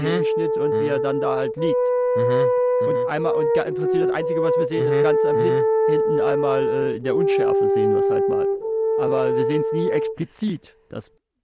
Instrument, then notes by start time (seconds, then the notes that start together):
horn
0.00 A4
1.56 B4
3.14 A#4
3.64 F#4
4.18 B4
4.70 A4
7.02 G4
8.61 A4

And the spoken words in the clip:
Gegenschnitt und wie Mhm. er dann da halt liegt. Mhm. Und einmal, und im Prinzip das Einzige, was wir sehen, Mhm. ist ganz am Mhm. Hin hinten einmal äh, in der Unschärfe sehen wir es halt mal. Aber wir sehen es nie explizit. Das,